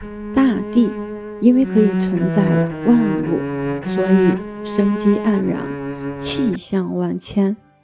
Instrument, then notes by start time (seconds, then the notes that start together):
cello
0.00 G#3
1.62 F#3
2.19 E3
2.70 D#3
3.27 C#3
3.85 F#3
4.36 G#3
5.43 C#3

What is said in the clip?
大地因为可以承载万物，所以生机盎然、气象万千。